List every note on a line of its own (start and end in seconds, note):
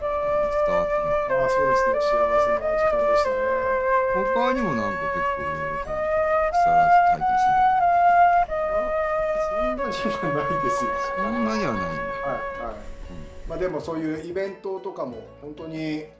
0.00 1.29 D5
1.29 1.93 C5
1.93 2.58 D5
2.60 2.91 D#5
2.91 3.24 D5
3.24 4.54 C5
4.54 5.84 C#5
5.85 6.51 D#5
6.51 7.16 F5
7.18 7.80 F#5
7.80 8.45 F5
8.47 9.76 D#5
9.76 12.70 C#5